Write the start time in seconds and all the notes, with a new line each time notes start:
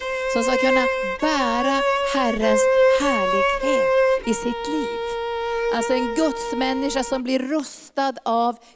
0.00 C5
1.19 C#5
2.41 C5
3.01 C#5
3.60 C5
4.23 A#4